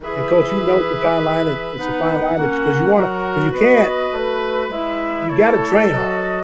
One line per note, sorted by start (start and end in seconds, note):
0.00 1.75 E3
0.00 1.77 G#4
0.00 2.37 B4
0.00 1.77 E5
1.75 2.34 B3
1.75 2.36 D#4
1.75 3.54 F#5
2.36 2.95 A#3
2.36 2.95 C#4
2.36 2.96 F#4
2.95 3.51 F#3
2.95 4.71 F#4
2.95 3.51 A#4
3.51 4.10 B3
3.51 5.28 B4
3.51 4.15 D#5
4.11 4.68 A3
4.11 4.72 B4
4.68 5.27 G#3
4.68 5.89 E4
4.68 5.28 E5
5.28 5.89 A3
5.28 6.43 A4
5.28 5.87 C#5
5.89 6.43 F#3
5.89 6.43 F#4
5.89 6.43 D#5